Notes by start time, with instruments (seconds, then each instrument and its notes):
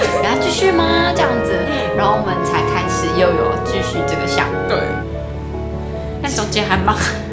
0.00 tuba C#4, trombone F4, horn G#4, trumpet F5
0.28 tuba C4, trombone D#4
0.55 tuba A#3, trombone C#4, horn C#5, trumpet F#5
0.85 tuba G#3, trumpet F5
1.12 tuba F#3, trombone A#4, trumpet D#5
1.68 tuba G#3, trombone G#4, horn C5
1.96 trombone F#4
2.24 tuba C#3, trombone F4, horn G#4, trumpet C#5
2.81 tuba F#3, trombone F#4, horn A#4
3.11 tuba G#3
3.35 tuba A#3
3.64 tuba B3, trumpet D#5
3.91 tuba C#4, trombone C#4, horn G#4, trumpet F5
4.46 tuba F#3, horn A#4, trumpet F#5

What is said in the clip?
然后继续吗？这样子，然后我们才开始又有继续这个项目。对，但中间还蛮